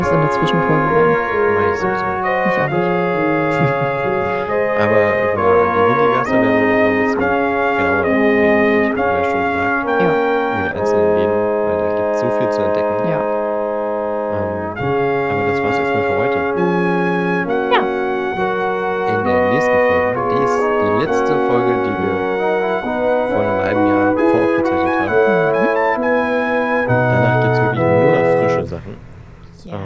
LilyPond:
<<
  \new Staff \with { instrumentName = "trumpet" } { \time 4/4 \tempo 4 = 67 cis''2~ cis''8 dis''8 f''4~ | f''4 dis''4 cis''4 dis''4 | f''4 dis''4 f''4 g''4 | gis''1~ |
gis''8 f''2 gis''4 fis''8~ | fis''4. dis''4 cis''4 fis''8~ | fis''2. gis''8 fis''16 gis''16 | fis''8 gis''16 a''16 gis''4 fis''4 e''4 | }
  \new Staff \with { instrumentName = "horn" } { \time 4/4 gis'4 ais'4. c''8 cis''4~ | cis''4 c''4 ais'4 gis'4~ | gis'2. ais'4 | c''1~ |
c''8 gis'2. fis'8~ | fis'8 ais'4 b'4 gis'4 fis'8~ | fis'8 ais'4 b'2~ b'8 | cis''4 b'4. a'8 gis'4 | }
  \new Staff \with { instrumentName = "trombone" } { \time 4/4 f'2 fis'4 gis'4~ | gis'2 f'4 dis'4 | cis'4 gis4 cis'2 | dis'1~ |
dis'8 cis'2.~ cis'8~ | cis'8 fis'2 f'8 dis'8 cis'8~ | cis'4 dis'16 e'16 dis'8 e'8 fis'8 gis'8 fis'8 | e'2 dis'4 b4 | }
  \new Staff \with { instrumentName = "tuba" } { \time 4/4 cis'8 c'8 ais8 gis8 fis4 f8 dis8 | cis8 fis8 gis4 ais4 c'4 | cis'4 c'4 cis'4 ais4 | gis1~ |
gis8 cis4 cis'4 f4 ais8~ | ais8 fis4 b2 ais8~ | ais8 fis4 b8 cis'8 dis'8 e'4 | a4 b4 b,4 e4 | }
>>